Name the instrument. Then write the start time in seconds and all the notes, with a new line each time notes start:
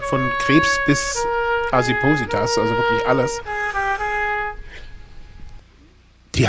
oboe
0.00 C#5
1.14 A#4
1.72 G#4
2.28 A#4
3.45 G#4
3.73 G4
3.98 G#4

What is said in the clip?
von Krebs bis Asipositas, also wirklich alles. Die